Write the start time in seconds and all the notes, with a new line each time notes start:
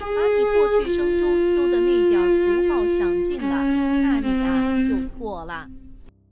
0.00 G#4
0.85 F4
3.40 C#4
4.22 C4